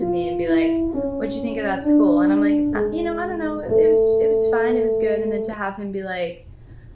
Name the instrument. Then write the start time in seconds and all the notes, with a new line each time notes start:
tuba
0.00 F4
0.46 E4
0.93 C#4
1.83 D4
2.73 G#3
3.68 A3